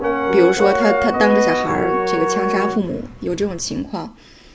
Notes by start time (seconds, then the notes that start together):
0.00 A#3 C#4 A#4 F#5
0.27 F#3
0.56 A#3 F#4 C#5
0.81 F5
1.10 B3 B4 D#5
1.67 F#3 A#4 C#5